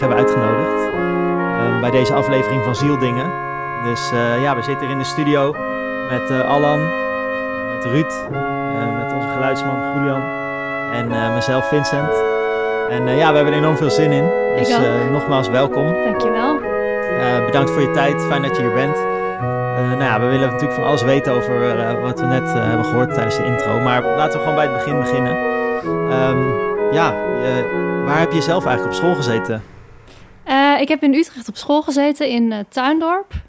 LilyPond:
<<
  \new Staff \with { instrumentName = "trumpet" } { \time 4/4 \tempo 4 = 65 gis'4. ais'8 c''4 cis''4~ | cis''2 dis''2~ | dis''4 f''2 e''4 | gis''4 fis''4 b'4 e''4~ |
e''4 dis''8 cis''8 dis''4 cis''4~ | cis''4 dis''2. | fis''4 e''4 fis''4 dis''4 | cis''4 b'2 ais'4 | }
  \new Staff \with { instrumentName = "horn" } { \time 4/4 dis'4 f'8. g'16 gis'2~ | gis'1~ | gis'1 | cis''2 fis'4 gis'4~ |
gis'8 fis'4. b'2 | ais'4 b'2.~ | b'2 cis''4 b'8 ais'8 | gis'2. fis'4 | }
  \new Staff \with { instrumentName = "trombone" } { \time 4/4 c'4 cis'4 dis'4 f'4~ | f'2 c'2~ | c'4 cis'2. | e'2 dis'8 cis'8 b4 |
cis'4 dis'4 gis'2 | fis'2. gis'4 | fis'4 gis'4 fis'2 | e'4 dis'4 cis'2 | }
  \new Staff \with { instrumentName = "tuba" } { \time 4/4 gis4 f4 gis4 cis4~ | cis2 gis2~ | gis4 cis2. | cis'4 a2 gis4 |
ais4 b8 ais8 gis8 fis8 e4 | fis4 b,4 b8 ais8 gis8 fis8 | e8 dis8 cis8 cis'8 ais4 b4 | e8 fis8 gis8 fis8 f8 cis8 fis4 | }
>>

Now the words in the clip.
hebben uitgenodigd. Um, bij deze aflevering van Zieldingen. Dus uh, ja, we zitten hier in de studio met uh, Alan, met Ruud, met onze geluidsman Julian en mezelf Vincent. En ja, we hebben er enorm veel zin in. Dus nogmaals welkom. Dankjewel. bedankt voor je tijd. Fijn dat je hier bent. nou ja, we willen natuurlijk van alles weten over wat we net hebben gehoord tijdens de intro. Maar laten we gewoon bij het begin beginnen. Um, ja, je, waar heb je zelf eigenlijk op school gezeten? Ik heb in Utrecht op school gezeten in Tuindorp,